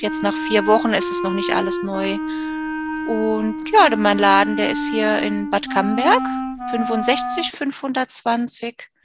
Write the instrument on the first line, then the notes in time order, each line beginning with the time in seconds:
clarinet
0.00 D#4
0.95 F4
1.89 D#4
3.77 D4
5.63 C4
6.55 B3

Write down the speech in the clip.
Jetzt nach vier Wochen ist es noch nicht alles neu. Und ja, mein Laden, der ist hier in Bad Camberg, 65 520,